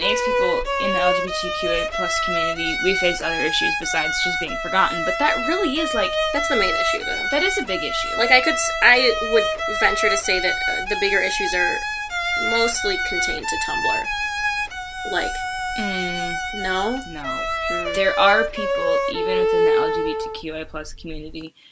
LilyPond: \new Staff \with { instrumentName = "violin" } { \time 4/4 \tempo 4 = 94 b'4 cis''4 dis''4 e''4 | fis''4 gis''4 fis''4 e''4~ | e''4 dis''4 e''4 fis''4 | e''2 dis''4 e''4 |
fis''4 gis''2 f''4 | fis''4 a''4 gis''4 fis''4~ | fis''2. e''4 | d''4 cis''4 a'2 | }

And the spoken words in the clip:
ace people in the LGBTQA plus community, we face other issues besides just being forgotten, but that really is like That's the main issue, though. that is a big issue. Like I could, I would venture to say that uh, the bigger issues are mostly contained to Tumblr. Like, mm, no, no, Mm. there are people even within the LGBTQI plus community